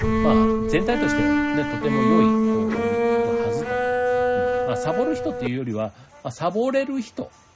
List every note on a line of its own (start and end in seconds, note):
0.01 0.91 A3
0.91 1.81 D4
1.81 2.72 A3
2.73 3.64 A#3
3.64 5.45 B3